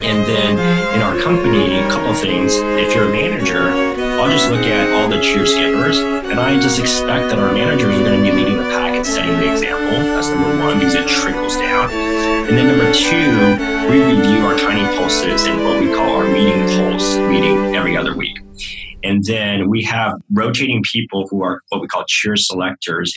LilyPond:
<<
  \new Staff \with { instrumentName = "violin" } { \time 4/4 \tempo 4 = 106 dis''4 f''4 cis''2 | c''2 cis''4 dis''8 e''8 | fis''4 e''2 fis''4 | dis''4 d''2. |
e''4 fis''2.~ | fis''8 g''8 a''4 fis''4 g''4 | fis''8 e''8 fis''2 e''8 d''8 | c''2 b'2 | }
  \new Staff \with { instrumentName = "violin" } { \time 4/4 c''2~ c''8 ais'16 gis'16 ais'4 | gis'2 fis'2 | gis'2. fis'4~ | fis'1 |
a'1 | b'4 cis''4 a'4 b'4 | a'2 b'2 | a'2 g'2 | }
  \new Staff \with { instrumentName = "viola" } { \time 4/4 gis'2 f'4 dis'4~ | dis'2 cis'4 b8 cis'8 | dis'4 cis'2. | b1 |
cis'4 d'2.~ | d'4 e'4 d'2 | cis'4 d'2 e'4~ | e'4 d'2. | }
  \new Staff \with { instrumentName = "cello" } { \time 4/4 gis8 g8 f8 gis8 ais8 gis8 g8 dis8 | gis2 ais4 b4 | c'4 cis'2 ais4 | b2 b,4 b4 |
a4 d'4 d4 d'8 cis'8 | b4 a4 d'8 cis'8 b4 | a4 d'8 cis'8 b8 a8 gis4 | a8 g8 fis4 g2 | }
>>